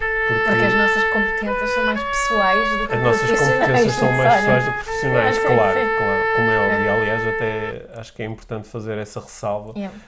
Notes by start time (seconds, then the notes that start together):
0.00 A4
1.46 B4
1.94 C#5
2.88 A4
3.87 G#4
4.86 A4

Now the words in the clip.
porque, Porque as nossas competências são mais pessoais do que As nossas competências são mais pessoais do que profissionais, claro, sim. claro, como é óbvio. É. Aliás, até acho que é importante fazer essa ressalva yeah.